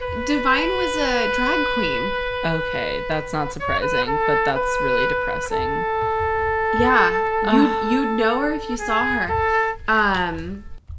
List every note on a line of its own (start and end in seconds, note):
0.00 3.54 B4
3.59 3.80 C#5
3.80 4.05 B4
4.06 4.54 A4
4.54 5.50 B4
5.50 8.78 A4
8.78 9.27 G#4
9.28 9.77 A4